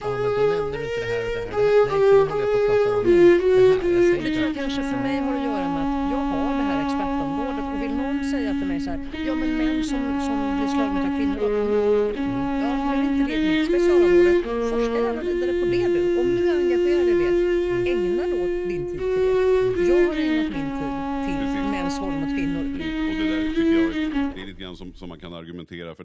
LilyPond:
\new Staff \with { instrumentName = "viola" } { \time 4/4 \tempo 4 = 79 gis'4 ais'4 gis'8 g'8 gis'4 | f'8 fis'8 f'8 dis'8 cis'2~ | cis'1 | dis'4 cis'2 gis4 |
cis'4. dis'8 f'4 ais4 | f'1~ | f'4 fis'4 f'8 dis'8 cis'4~ | cis'2 dis'4 e'8 dis'16 cis'16 | }